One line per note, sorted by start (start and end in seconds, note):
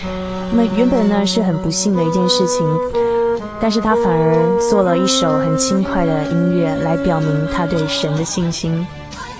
0.01 1.92 F#3
1.92 2.89 B3
2.92 3.38 A#3
3.38 3.87 G#3
3.88 4.84 A#3
4.84 5.80 C4
5.80 8.22 C#4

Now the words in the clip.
那原本呢是很不幸的一件事情，但是他反而做了一首很轻快的音乐来表明他对神的信心。